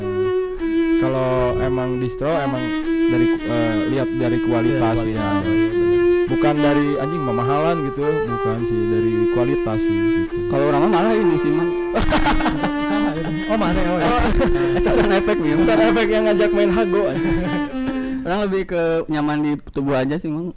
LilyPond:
\new Staff \with { instrumentName = "viola" } { \time 4/4 \tempo 4 = 105 fis'4 e'4 fis'2 | cis'8 dis'8 e'4 dis'4 e'4~ | e'4 d'8 e'8 f'4 e'8 d'8 | g'2 a'8 g'8 f'4~ |
f'4 e'4 f'2~ | f'4 dis'4 d'4 dis'4~ | dis'4 f'2 e'4 | f'2 e'8 d'8 c'4 | }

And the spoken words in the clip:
Ya. Kalau emang distro emang dari eh, lihat dari kualitas, Dari ya. oh iya benar Bukan dari anjing memahalan gitu, bukan sih dari kualitas sih gitu. Kalau orang mah malah ini sih mang saha itu oh mana oh ya. itu sound efek nih. Sound effect yang ngajak main hago anjing. Orang lebih ke nyaman di tubuh aja sih mang.